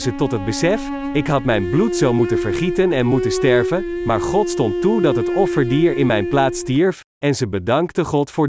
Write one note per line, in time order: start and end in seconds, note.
0.00 1.48 C#4
1.48 2.98 F4
3.00 3.74 F#4
3.74 6.74 F4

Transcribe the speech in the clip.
ze tot het besef: ik had mijn bloed zo moeten vergieten en moeten sterven, maar God stond toe dat het offerdier in mijn plaats stierf, en ze bedankten God voor